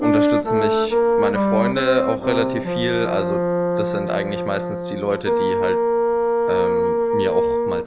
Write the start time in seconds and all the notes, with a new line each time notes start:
0.00 D4
0.43 A3
0.89 A#3
1.32 G3
1.74 C4
2.20 C3
2.64 F3
5.24 A#3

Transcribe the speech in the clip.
unterstützen mich meine Freunde auch relativ viel. Also das sind eigentlich meistens die Leute, die halt ähm, mir auch mal